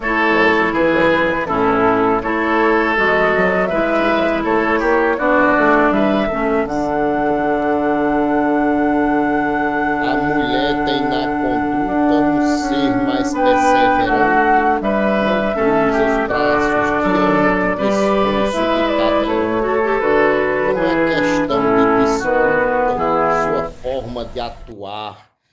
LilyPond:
<<
  \new Staff \with { instrumentName = "flute" } { \time 4/4 \tempo 4 = 81 cis''4 b'4 a'4 cis''4 | dis''4 e''4 cis''4 d''4 | e''4 fis''2.~ | fis''1~ |
fis''2 g''4 fis''4 | e''2 d''2~ | d''4 e''8 d''8 cis''4 b'4~ | b'4 a'4 b'4 gis'4 | }
  \new Staff \with { instrumentName = "oboe" } { \time 4/4 a'4 gis'4 e'4 a'4~ | a'4 b'4 a'8 g'8 fis'4 | b'8 a'2.~ a'8~ | a'1~ |
a'2 b'4 fis'4 | b'4 a'8 g'8 fis'4 a'4 | b'2~ b'8 a'4. | gis'4 e'4 fis'4 e'4 | }
  \new Staff \with { instrumentName = "clarinet" } { \time 4/4 e'2 cis'4 e'4 | fis'4 e'2 d'4~ | d'8 cis'8 d'2.~ | d'1~ |
d'1~ | d'4 cis'4 d'2 | g'4 e'4. fis'16 g'16 fis'4 | e'8 d'8 cis'4 b2 | }
  \new Staff \with { instrumentName = "bassoon" } { \time 4/4 a4 e4 a,4 a4 | gis8 fis8 gis4 a8 ais8 b8 a8 | g8 a8 d2.~ | d1 |
d'4 cis'4 b4 a4 | g4 a4 d4 fis4 | g4 gis4 a4 d4 | e4 a,4 dis4 e4 | }
>>